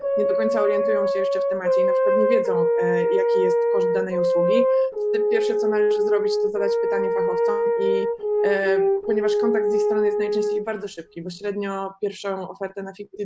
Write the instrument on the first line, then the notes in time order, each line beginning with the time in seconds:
horn
0.00 C#5
1.63 C5
2.44 A#4
4.09 C5
4.92 G#4
6.54 A#4
8.19 G#4
8.61 G4
9.03 G#4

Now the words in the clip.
nie do końca orientują się jeszcze w temacie i na przykład nie wiedzą, e, jaki jest koszt danej usługi. Wtedy pierwsze, co należy zrobić, to zadać pytanie fachowcom i ponieważ kontakt z ich strony jest najczęściej bardzo szybki, bo średnio pierwszą ofertę na fikcji